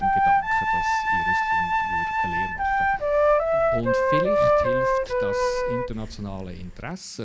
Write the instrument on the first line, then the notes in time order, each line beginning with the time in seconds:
flute
0.00 G5
0.41 A5
2.58 G5
3.00 D5
3.39 E5
3.84 C5
4.24 D5
4.64 C5
5.08 B4